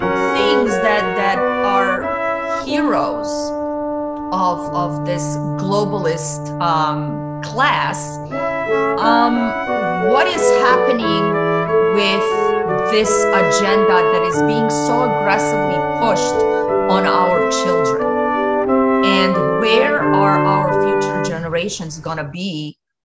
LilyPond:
<<
  \new Staff \with { instrumentName = "trumpet" } { \time 4/4 \tempo 4 = 90 fis''4 cis''4 d''4 e''4 | fis''1~ | fis''1~ | fis''8 e''4 fis''2 e''8 |
d''8 cis''8 d''8 cis''4. d''8 e''8~ | e''8 cis''4 fis''2~ fis''8~ | fis''4 e''2 d''4 | e''4 d''4 c''4 b'4 | }
  \new Staff \with { instrumentName = "horn" } { \time 4/4 ais'8 b'8 cis''8 ais'8 b'4 a'4~ | a'1~ | a'1~ | a'2~ a'8 d''8 cis''8 b'8 |
a'8 gis'4 a'2 b'8~ | b'8 a'2.~ a'8 | b'2 a'4. g'8~ | g'4 a'4 g'8 fis'8 g'4 | }
  \new Staff \with { instrumentName = "trombone" } { \time 4/4 cis'4 fis'2 e'4 | d'1~ | d'1~ | d'8 e'8 cis'8 d'8 e'8 fis'4 b8~ |
b8 e'2 fis'4 e'8~ | e'4. d'2~ d'8~ | d'2 c'4 d'4 | c'4. a8 d'2 | }
  \new Staff \with { instrumentName = "tuba" } { \time 4/4 fis8 gis8 ais8 fis8 b4 cis'4 | d'2. d4~ | d1~ | d8 cis'8 a8 d'8 cis'8 b8 a8 gis8 |
fis8 e4 a4 gis8 fis8 gis8~ | gis8 a4 d4. d'8 cis'8 | b8 a8 g4 a4 b4 | c'4 fis4 d4 g4 | }
>>